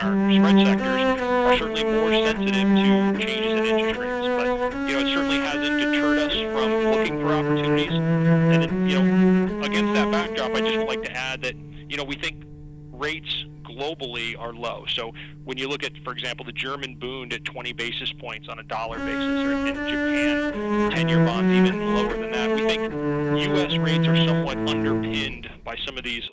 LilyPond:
\new Staff \with { instrumentName = "cello" } { \time 4/4 \tempo 4 = 76 g4 c'8 b8 a4 g4 | a4 b4 cis'4 d'4 | a4 d4 e4 fis4 | gis4 a4 d2~ |
d1~ | d1 | cis'4 d'4 gis8 e8 fis8 gis8 | a4 d4 e4 a,4 | }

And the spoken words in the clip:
our spread sectors are certainly more sensitive to changes in interest rates. But, you know, it certainly hasn't deterred us from looking for opportunities. And then, you know, against that backdrop, I just would like to add that, you know, we think rates globally are low. So when you look at, for example, the German Bund at 20 basis points on a dollar basis, or in Japan 10-year bonds even lower than that, we think U.S. rates are somewhat underpinned by some of these